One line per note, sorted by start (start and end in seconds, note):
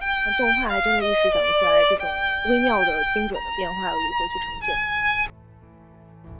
0.00 0.66 G5
0.69 1.00 F5
1.00 1.32 D#5
1.32 1.98 D5
1.99 3.31 G5
3.34 4.61 A#5
4.61 5.27 G#5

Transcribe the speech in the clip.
那动画还真的一时想不出来这种微妙的、精准的变化如何去呈现。